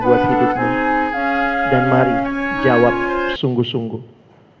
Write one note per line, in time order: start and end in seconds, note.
0.00 0.55 B3
0.00 0.55 D4
0.00 0.28 B4
0.00 0.57 F#5
0.30 0.54 A4
0.54 1.11 C4
0.54 1.11 D#4
0.54 2.22 G#4
0.54 1.12 G#5
1.12 3.36 C#4
1.12 2.53 C#4
1.12 2.24 F5
2.24 3.08 C#5
2.24 3.36 G#5
2.53 2.81 D#4
2.83 3.36 F4
3.08 3.36 C5